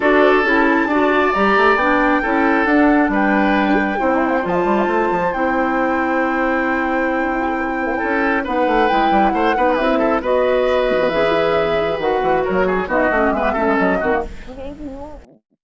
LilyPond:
<<
  \new Staff \with { instrumentName = "flute" } { \time 4/4 \tempo 4 = 135 d''4 a''2 ais''4 | g''2 fis''4 g''4~ | g''2 a''2 | g''1~ |
g''2. fis''4 | g''4 fis''4 e''4 dis''4~ | dis''4 e''2 fis''4 | cis''4 dis''4 e''4 dis''4 | }
  \new Staff \with { instrumentName = "oboe" } { \time 4/4 a'2 d''2~ | d''4 a'2 b'4~ | b'4 c''2.~ | c''1~ |
c''2 a'4 b'4~ | b'4 c''8 b'4 a'8 b'4~ | b'1 | ais'8 gis'8 fis'4 b'8 a'4 fis'8 | }
  \new Staff \with { instrumentName = "clarinet" } { \time 4/4 fis'4 e'4 fis'4 g'4 | d'4 e'4 d'2~ | d'4 e'4 f'2 | e'1~ |
e'2. dis'4 | e'4. dis'8 e'4 fis'4~ | fis'4 gis'2 fis'4~ | fis'4 dis'8 cis'8 b8 cis'4 c'16 ais16 | }
  \new Staff \with { instrumentName = "bassoon" } { \time 4/4 d'4 cis'4 d'4 g8 a8 | b4 cis'4 d'4 g4~ | g4 c'4 f8 g8 a8 f8 | c'1~ |
c'2 cis'4 b8 a8 | gis8 g8 a8 b8 c'4 b4~ | b4 e2 dis8 e8 | fis4 b8 a8 gis8 a16 gis16 fis8 dis8 | }
>>